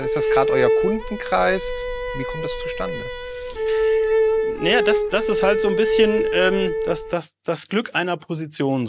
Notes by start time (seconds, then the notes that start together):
0.00 A4
0.99 B4
3.54 A4
4.57 G#4
5.10 A4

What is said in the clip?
Ist das gerade euer Kundenkreis? Wie kommt das zustande? Naja, das, das ist halt so ein bisschen ähm, das, das, das Glück einer Position